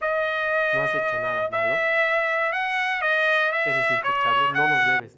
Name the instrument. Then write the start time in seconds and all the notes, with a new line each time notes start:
trumpet
0.01 D#5
1.51 E5
2.52 F#5
3.01 D#5
3.52 E5
4.03 C#5
4.54 F#5